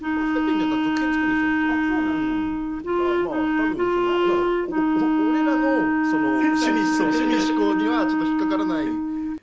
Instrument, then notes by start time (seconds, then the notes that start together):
clarinet
0.00 D#4
2.84 F4
3.28 D#4
3.75 F4
4.67 D#4